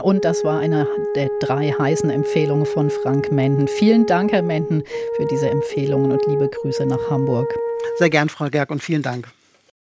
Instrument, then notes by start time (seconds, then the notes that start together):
horn
0.00 G#4
4.89 A#4
5.69 G#4
6.53 A#4